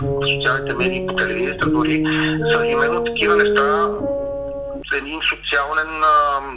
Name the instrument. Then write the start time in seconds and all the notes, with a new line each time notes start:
tuba
0.00 C#3
0.77 F#3
1.62 D#3
2.38 A#3
3.19 G#3
4.00 C#4